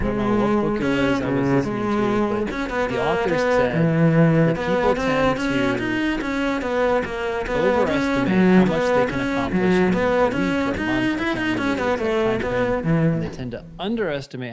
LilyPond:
\new Staff \with { instrumentName = "cello" } { \time 4/4 \tempo 4 = 145 gis2 cis'4 cis4 | gis2 cis'8 b8 ais4 | b4 e2 b4 | c'4 cis'4 dis'4 cis'4 |
b4 ais4 b4 cis'4 | fis4 b4 cis'4 fis4 | b4 cis'4 dis'4 e'8 dis'8 | cis'8 b8 a4 b4 e4 | }